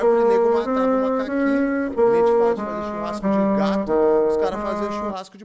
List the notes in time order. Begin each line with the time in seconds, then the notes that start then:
0.00 A#3
0.64 C4
1.26 C#4
1.96 A#3
2.55 G#3
3.21 G3
3.86 D#3
4.52 G#3